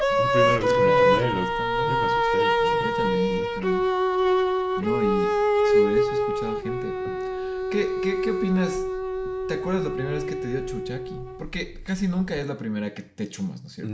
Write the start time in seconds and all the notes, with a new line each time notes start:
0.00 C#5
0.62 B4
1.22 A#4
3.63 F#4
4.83 G#4
6.61 F#4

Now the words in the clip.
La primera vez que me loco. tan bueno. yo me asusté la primera Yo vez. también, yo también. No, y sobre eso he escuchado gente. ¿Qué, qué, qué opinas? ¿Te acuerdas la primera vez que te dio chuchaki? Porque casi nunca es la primera que te chumas, ¿no es cierto?